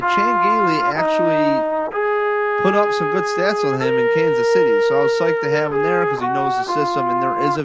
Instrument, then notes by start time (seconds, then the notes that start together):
trombone
0.01 F4
0.96 D#4
1.92 G#4
3.80 A#4
5.70 G#4
6.20 F#4
6.67 F4